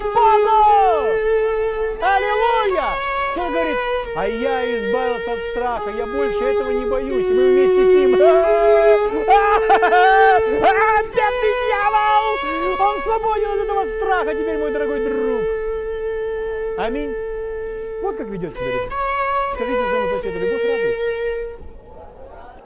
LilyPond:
\new Staff \with { instrumentName = "viola" } { \time 4/4 \tempo 4 = 89 gis'4 a'2 b'4 | cis''4 b'4 ais'2~ | ais'8 gis'2 fis'4.~ | fis'8 gis'4 a'2~ a'8~ |
a'8 b'4 cis''2 a'8~ | a'1~ | a'2.~ a'8 b'8 | cis''4 b'4 ais'2 | }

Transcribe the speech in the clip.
Богу!» Аллилуйя! Кто говорит, а я избавился от страха, я больше этого не боюсь. И мы вместе с ним, бедный дьявол, он свободен от этого страха, теперь мой дорогой друг. Аминь. Вот как ведет себя любовь. Скажите своему соседу, любовь радуется.